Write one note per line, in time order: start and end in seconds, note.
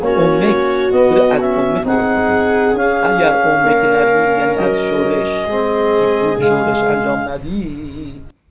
0.00 0.91 A#3
0.00 0.90 C#4
0.00 1.86 F#4
0.00 0.91 C#5
0.90 1.36 B3
0.90 1.83 B3
0.90 1.37 D#5
1.40 1.84 C#4
1.40 1.85 E5
1.84 2.73 C4
1.84 2.75 D#4
1.84 3.65 G#4
1.84 2.77 F#5
2.73 3.63 C#4
2.73 5.48 C#4
2.73 4.55 F5
3.63 4.54 A#3
3.63 5.45 A#4
4.55 5.46 F#3
4.55 6.37 D#5
5.45 6.37 G#3
5.45 6.38 C4
5.45 7.27 G#4
6.38 7.29 C#3
6.38 7.29 G#3
6.38 7.30 F5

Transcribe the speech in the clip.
اومک بره از اومک درست بکنه. اگر اومک نری یعنی از شورش تیپول شورش انجام ندی